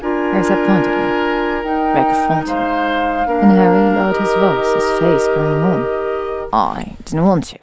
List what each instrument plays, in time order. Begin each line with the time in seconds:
0.00 bassoon D4, clarinet F4, oboe A#4, flute G#5
1.63 bassoon D#4, clarinet D#4, flute G5
2.45 bassoon G#3, oboe C5, flute F5
3.26 bassoon A#3, clarinet D4, oboe A#4
4.06 bassoon D#3, clarinet G4, flute D#5